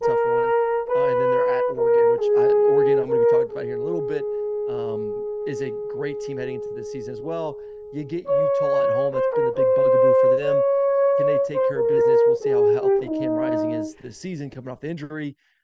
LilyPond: \new Staff \with { instrumentName = "horn" } { \time 4/4 \tempo 4 = 138 ais'2 b'2 | ais'4 gis'2 ais'4 | gis'1~ | gis'1~ |
gis'2. cis''4~ | cis''4 c''8 ais'8 c''2 | cis''2~ cis''8 c''8 ais'4~ | ais'8 gis'4 g'8 dis'2 | }